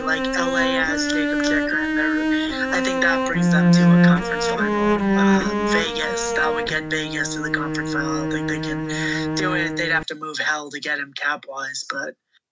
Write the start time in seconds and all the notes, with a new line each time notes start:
0.00 C4
0.86 D4
1.70 D#4
2.49 C4
3.34 F3
4.18 A#3
4.58 G#3
4.99 G3
5.42 G#3
5.83 A#3
6.69 D#3